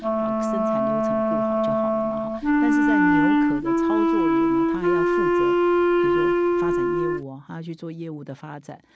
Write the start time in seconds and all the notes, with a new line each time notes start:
0.00 A3
2.42 D4
3.62 E4
4.79 F4